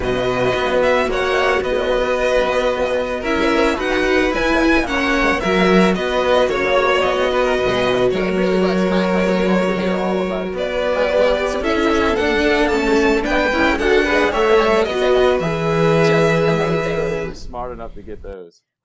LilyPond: <<
  \new Staff \with { instrumentName = "violin" } { \time 4/4 \tempo 4 = 111 dis''4. e''8 fis''4 dis''4~ | dis''2 e''4 fis''4 | gis''4 fis''4 e''4 dis''4 | cis''4 dis''2 cis''4~ |
cis''2.~ cis''8 d''8~ | d''4. e''4 fis''4 a''8~ | a''8 g''4 fis''4 e''4 dis''8~ | dis''8 e''2.~ e''8 | }
  \new Staff \with { instrumentName = "violin" } { \time 4/4 b'2 cis''4 b'4~ | b'2 ais'4 b'4~ | b'4 cis''4 ais'4 b'4 | cis''4. b'16 ais'16 b'4 ais'4~ |
ais'2.~ ais'8 b'8~ | b'4. a'2~ a'8~ | a'8 b'4 a'8 b'8 cis''4 b'8~ | b'1 | }
  \new Staff \with { instrumentName = "viola" } { \time 4/4 fis'1~ | fis'2 e'4 fis'4 | e'4 cis'4 fis'2~ | fis'1~ |
fis'1~ | fis'8 g'4 e'4 d'4 cis'8~ | cis'8 d'8 e'8 fis'8 gis'8 a'4 fis'8~ | fis'8 gis'2.~ gis'8 | }
  \new Staff \with { instrumentName = "cello" } { \time 4/4 b,4 b4 ais4 b4~ | b2 cis'4 dis'4 | e'4 ais4 fis4 b4 | ais4 b4 b,4 fis4~ |
fis2.~ fis8 b8~ | b4. cis'4 d'4 a8~ | a8 b8 cis'8 d'4 a4 b8~ | b8 e2.~ e8 | }
>>